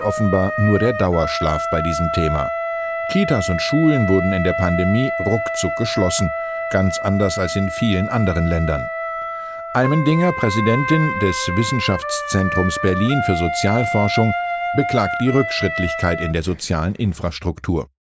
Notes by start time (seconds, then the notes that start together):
0.00 D#5
1.12 E5
9.83 C5
12.01 D5
13.08 F5
15.25 E5